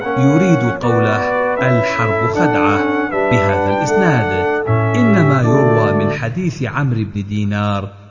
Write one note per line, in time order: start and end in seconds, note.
0.00 0.80 A#3
0.00 0.81 C#4
0.00 0.82 C#5
0.00 0.77 F#5
0.81 1.58 B3
0.81 1.58 F#4
0.81 1.95 B4
0.81 1.56 D5
1.56 2.33 C#4
1.56 2.35 E4
1.56 2.33 E5
1.95 3.08 A4
2.33 3.10 D4
2.33 2.73 D4
2.33 3.11 F#5
2.73 3.11 C#4
3.08 3.86 G3
3.08 4.65 D4
3.08 3.85 B4
3.08 3.49 E5
3.49 3.68 F#5
3.69 3.87 G5
3.86 4.63 A3
3.86 5.03 A4
3.86 4.64 F#5
4.66 5.40 A2
4.66 5.42 C#4
4.66 5.42 E5
5.03 5.41 G4
5.40 6.17 D3
5.40 6.19 A3
5.40 6.18 F#4
5.40 6.19 D5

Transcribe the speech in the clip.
يريد قوله الحرب خدعة بهذا الإسناد. إنما يروى من حديث عمرو بن دينار